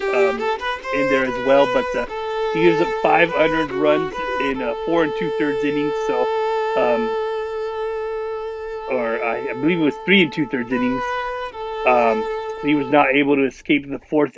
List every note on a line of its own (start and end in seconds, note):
0.00 0.38 G4
0.38 0.58 A4
0.59 0.79 B4
0.83 1.24 C5
1.24 2.07 B4
2.08 3.27 A4
3.27 3.69 B4
3.70 4.11 F#4
4.12 4.54 B4
4.54 10.70 A4
10.70 11.52 B4
11.52 13.16 A4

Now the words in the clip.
um, in there as well, but he gives up five unearned runs in four and two thirds innings. So, um, or I, I, believe it was three and two thirds innings. Um, he was not able to escape the fourth